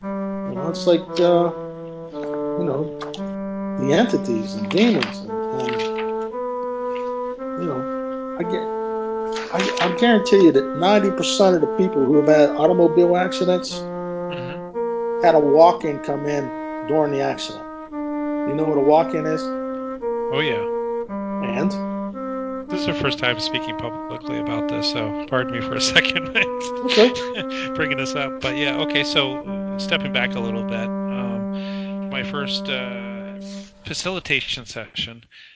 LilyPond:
\new Staff \with { instrumentName = "bassoon" } { \time 4/4 \tempo 4 = 57 g8 fis8 e4 d4 g4~ | g4 a4 b4 c'4 | a4 b4 c'4 a8 d'8 | ais8 c'8 f4 ais4 dis'4~ |
dis'4 d'4 c'4 ais4 | g4 c'8 d'8 dis'4 d'4 | c'4 b4 c'4 d'4 | g1 | }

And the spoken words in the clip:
You know, it's like uh, you know the entities and demons and, and you know, I get I, I guarantee you that ninety percent of the people who have had automobile accidents mm-hmm. had a walk-in come in during the accident. You know what a walk-in is? Oh yeah. And this is the first time speaking publicly about this, so pardon me for a second okay. bringing this up. But yeah, okay. So stepping back a little bit, um, my first uh, facilitation session